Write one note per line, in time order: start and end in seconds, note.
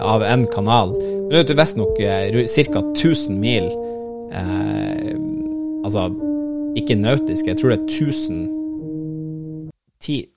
0.00 0.87 A#3
0.88 1.76 G3
1.76 2.64 A3
2.66 3.53 D4
3.53 4.41 A#3
4.41 6.17 D#4
6.18 7.05 D4
7.05 8.78 D#4
8.78 9.67 D#3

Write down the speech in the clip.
av en kanal. Men det er visstnok eh, ca. 1000 mil uh, Altså, ikke nautisk, jeg tror det er 1000 ti,